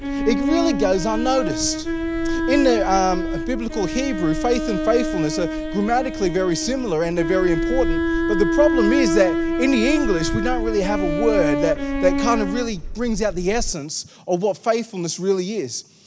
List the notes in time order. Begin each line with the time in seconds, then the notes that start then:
0.00 C#4
0.91 D#4
1.83 E4
3.68 D#4
7.14 E4
10.82 D4
11.76 C#4